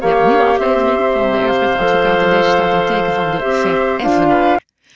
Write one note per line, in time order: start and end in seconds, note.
0.00 0.58 A#3
0.00 1.78 G4
0.00 0.59 C#5
0.00 0.58 F5
0.58 1.18 C4
0.58 4.28 C5
0.58 1.47 E5
1.18 1.77 C3
1.47 3.39 F5
1.78 3.41 F3
1.78 3.41 A4
3.39 4.01 C4
3.39 4.00 G4
3.39 3.99 E5
4.01 4.59 D4
4.01 4.59 F4
4.01 4.59 F5
4.28 4.58 B4